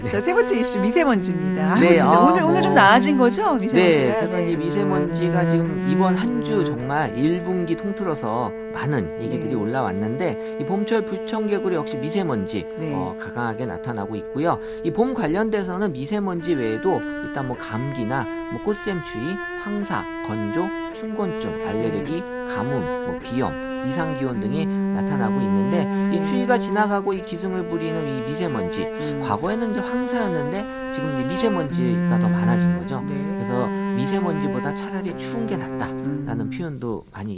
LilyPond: \new Staff \with { instrumentName = "cello" } { \time 4/4 \tempo 4 = 53 b4 fis4 g4 a4 | d8 e8 fis8 d8 a2~ | a1~ | a2~ a8 d'4 e'8~ |
e'8 f'4 e'4 a4 b8~ | b8 c'4 g2~ g8 | a2 b4 c'4 | f4 g2 c4 | }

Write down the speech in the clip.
네. 자, 세 번째 이슈 미세먼지입니다. 아, 네, 진짜 아, 오늘 오늘 뭐. 좀 나아진 거죠? 미세먼지가. 네, 그래서 이제 미세먼지가 지금 이번 한주 정말 1분기 통틀어서 많은 얘기들이 네. 올라왔는데 이 봄철 불청개구리 역시 미세먼지 네. 어, 강하게 나타나고 있고요. 이봄 관련돼서는 미세먼지 외에도 일단 뭐 감기나 뭐 꽃샘추위, 황사, 건조, 춘곤증, 알레르기, 네. 가뭄, 뭐 비염, 이상 기온 등이 나타나고 있는데 이 네. 추위가 지나가고 이 기승을 부리는 이 미세먼지 음. 과거에는 이제 황사였는데 지금 이제 미세먼지가 더 많아진 거죠. 네. 그래서 미세먼지보다 차라리 추운 게 낫다라는 음. 표현도 많이